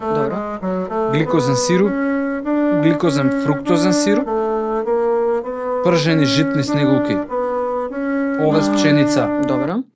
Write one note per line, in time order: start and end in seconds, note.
0.00 0.28 A3
0.28 0.58 G#3
0.61 0.88 F#3
0.88 1.19 A3
1.24 1.82 B3
1.82 2.42 C#4
2.43 3.01 D4
3.01 3.61 C#4
3.64 4.25 D4
4.25 4.84 A3
4.84 5.42 A#3
5.42 6.03 B3
6.07 6.65 C#4
6.65 7.26 D4
7.29 7.89 B3
7.89 8.48 C#4
8.48 9.70 D4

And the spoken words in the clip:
добро. гликозен сируп, гликозен фруктозен сируп, пржени житни снегулки, овес А. пченица, Добро.